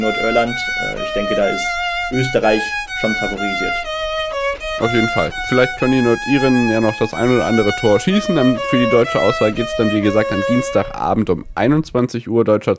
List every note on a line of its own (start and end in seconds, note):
0.00 0.46 F5
0.46 0.95 F#5
0.97 1.41 D#5
1.41 2.12 F5
2.12 2.36 F#5
2.42 2.87 G#5
2.87 3.35 F#5
3.37 3.84 F5
3.84 4.32 D#5
4.32 4.56 C#5
4.60 4.81 D#5
4.81 5.29 F5
5.30 5.78 F#5
5.78 7.12 G#5
7.12 8.08 F#5
8.09 8.56 D#5
8.56 9.04 C#5
9.04 9.52 E5
9.55 10.02 D#5
10.02 10.99 C#5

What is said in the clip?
Nordirland. Äh, ich denke, da ist Österreich schon favorisiert. Auf jeden Fall. Vielleicht können die Nordiren ja noch das ein oder andere Tor schießen. Für die deutsche Auswahl geht es dann, wie gesagt, am Dienstagabend um 21 Uhr deutscher